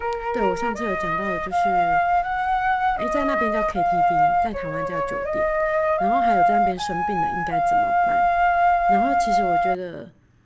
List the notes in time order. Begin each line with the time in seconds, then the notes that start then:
0.00 A#4
0.74 D#5
1.50 F5
2.22 F#5
2.97 D#5
3.74 F5
4.52 C#5
5.25 D#5
5.98 F5
6.77 G#5
7.50 F5